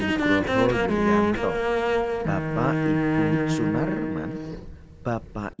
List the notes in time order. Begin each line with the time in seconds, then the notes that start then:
0.00 D#4
0.19 D4
0.47 C4
0.70 A#3
0.88 G#3
1.36 A#3
2.25 D#3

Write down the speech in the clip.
Nugroho Yulianto, Bapak Ibu Sunarman, Bapak